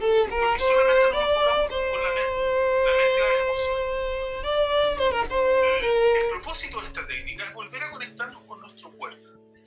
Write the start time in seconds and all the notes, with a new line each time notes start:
0.00 A4
0.30 A#4
0.59 C5
1.13 D5
1.70 C5
4.43 D5
4.98 C5
5.11 A#4
5.29 C5
5.81 A#4